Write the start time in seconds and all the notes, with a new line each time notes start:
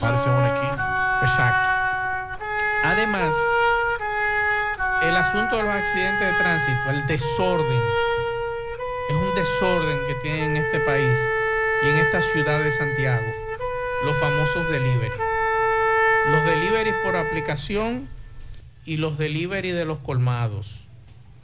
0.00 C#4
0.77 F#4
2.39 G#4
3.18 A#4
3.99 G#4
4.77 F#4
5.57 G#4
7.20 A#4
8.78 B4
10.38 A4
13.59 B4
15.18 A4